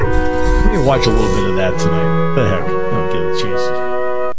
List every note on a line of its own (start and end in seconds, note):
0.00 0.86 B3
0.00 0.88 D#4
0.00 0.86 F#4
0.00 1.75 B4
0.86 1.72 D#3
0.86 1.75 F#4
0.86 2.61 B4
1.72 2.59 E3
1.72 2.62 G#4
1.72 3.49 C#5
2.61 3.47 F#3
2.61 4.32 F#4
2.61 3.47 A#4
3.47 4.32 B3
3.47 4.32 B4
3.47 4.32 D#5